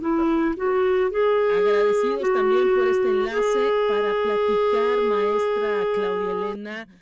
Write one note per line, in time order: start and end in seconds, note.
0.00 0.55 E4
0.56 1.10 F#4
1.10 2.19 G#4
2.19 3.28 F#4
3.31 6.56 G#4